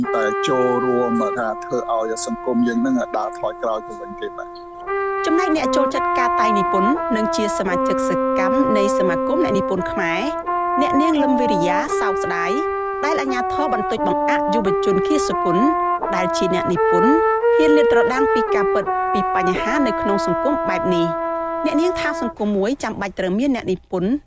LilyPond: \new Staff \with { instrumentName = "trombone" } { \time 4/4 \tempo 4 = 86 g'2 f'2~ | f'2. g'4 | c'8 f'4. e'4 c'4~ | c'2 e'4 f'4 |
d'4 g'2 fis'4 | d'4 g'4 f'4 e'4 | a'4 ais'4 a'8 g'8 fis'4 | e'1 | }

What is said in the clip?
តែចូលរួមថាធ្វើឲ្យសង្គមយើងនឹងដើរថយក្រោយទៅវិញទេបាទចំណែកអ្នកចូលចិត្តការតៃនិពន្ធនិងជាសមាជិកសកម្មនៃសមាគមអ្នកនិពន្ធខ្មែរអ្នកនាងលឹមវិរិយាសោកស្ដាយដែលអាញាធរបន្តិចបង្អាក់យុវជនគៀសគុណដែលជាអ្នកនិពន្ធហ៊ានលាតត្រដាងពីការពិតពីបញ្ហានៅក្នុងសង្គមបែបនេះអ្នកនាងថាសង្គមមួយចាំបាច់ត្រូវមានអ្នកនិពន្ធ